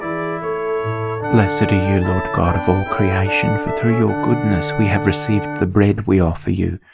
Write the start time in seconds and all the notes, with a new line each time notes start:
0.00 E3 E4 G#4 D5
0.39 A3 A4 C#5
0.83 A2
1.19 D3 D4 F#5
1.63 D4
1.83 G5
2.00 C#4 E4 A5
2.42 B3 D4 B4 G5
2.84 C#4 E4 A4
3.24 D4 F#5
3.65 A3 E5
3.86 C#4
4.07 D3 D4 F#5